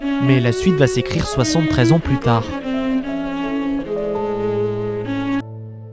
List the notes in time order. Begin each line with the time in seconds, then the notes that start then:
0.00 C#4
0.39 F#4
1.23 G#4
1.39 D#4
1.79 E4
2.04 C#4
2.22 A#3
2.43 D#4
2.50 C#4
2.62 C4
3.03 C#4
3.86 G#3
5.05 C#4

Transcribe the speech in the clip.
mais la suite va s'écrire 73 ans plus tard.